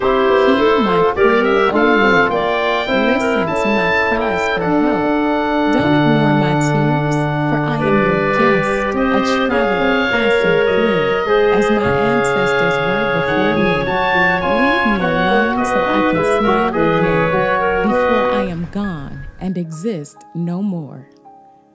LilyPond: <<
  \new Staff \with { instrumentName = "oboe" } { \time 4/4 \tempo 4 = 104 c''2 d''8 e''8 f''4 | g''2 a''4~ a''16 g''8. | fis''1~ | fis''4. d''2 dis''8~ |
dis''8 f''2 dis''4.~ | dis''8 f''2~ f''8 fis''8 gis''8 | a''4 gis''4 fis''4 dis''4 | e''4 dis''8 cis''4. dis''4 | }
  \new Staff \with { instrumentName = "clarinet" } { \time 4/4 g'4 a'4 ais'4 a'4 | d''4 c''8 ais'8 a'2~ | a'1~ | a'4. b'2 c''8~ |
c''8 cis''2. c''8~ | c''8 cis''2.~ cis''8~ | cis''2. b'4~ | b'8 ais'8 b'4. ais'8 b'4 | }
  \new Staff \with { instrumentName = "trombone" } { \time 4/4 e'4. f'8 g'4 f'4~ | f'4 e'2. | d'1~ | d'2~ d'8 g'4.~ |
g'8 gis'4 ais'2 gis'8~ | gis'1 | fis'4 f'4 fis'2 | e'8 fis'8 gis'4 fis'2 | }
  \new Staff \with { instrumentName = "tuba" } { \time 4/4 c'8 b8 a4 g4 d'8 c'8 | ais4 c'4 cis'2 | d'2 d2~ | d4. g2 c'8~ |
c'8 cis'8 c'8 ais8 gis8 fis4 gis8~ | gis8 cis2~ cis8 dis8 f8 | fis8 f8 cis'4 b8 ais8 b8 dis'8 | gis8 fis8 e4 fis4 b4 | }
>>